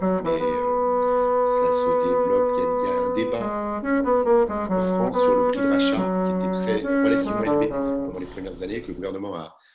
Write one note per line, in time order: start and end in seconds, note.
0.00 0.21 F#3
0.23 0.38 E3
0.38 3.36 B3
3.39 3.82 G#3
3.82 4.03 C#4
4.03 4.24 B3
4.24 4.45 A#3
4.48 4.68 G#3
4.68 5.10 F#3
5.12 5.54 B3
5.54 5.96 C#4
5.96 6.81 F#3
6.82 7.24 C#4
7.24 7.44 G#3
7.44 7.65 D3
7.68 8.11 C#3